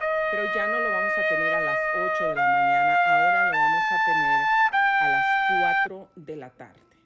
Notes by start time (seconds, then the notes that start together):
0.00 D#5
2.36 F5
3.52 A5
4.72 G5